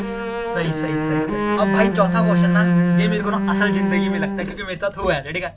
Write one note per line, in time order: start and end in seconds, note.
0.00 0.64 A#3
0.67 1.29 D#3
1.29 1.59 G#3
1.59 1.91 G3
1.91 3.18 F3
3.19 4.46 G3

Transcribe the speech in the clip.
सही सही सही सही। अब भाई चौथा क्वेश्चन ना ये मेरे को ना असल ज़िंदगी में लगता है क्योंकि मेरे साथ हुआ है ठीक है?